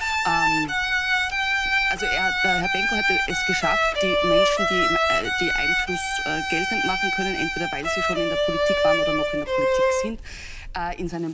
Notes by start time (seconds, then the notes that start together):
0.00 A5
0.68 F#5
1.30 G5
1.99 F#5
2.63 G5
3.29 F#5
3.61 E5
3.95 D5
4.57 E5
5.24 F#5
5.86 G5
7.84 E5
8.15 D5
9.46 C5